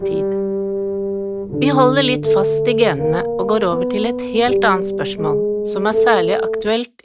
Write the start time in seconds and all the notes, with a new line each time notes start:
0.00 G3
1.51 D3
2.22 A3
2.98 A#3
3.70 B3
4.46 G3
5.16 G#3
5.91 A3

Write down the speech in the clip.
tid. Vi holder litt fast i genene og går over til et helt annet spørsmål, som er særlig aktuelt